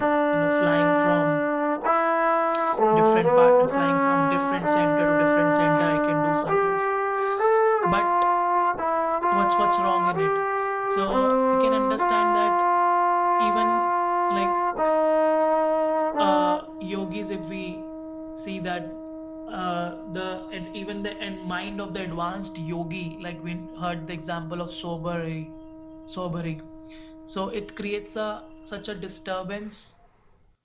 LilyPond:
\new Staff \with { instrumentName = "trombone" } { \time 4/4 \tempo 4 = 65 d'2 e'4 a8 b8 | cis'4 d'2 g'4 | a'8 f'4 e'8 f'4 g'4 | c'4 f'2. |
dis'4. d'8 dis'2~ | dis'1~ | dis'1~ | dis'1 | }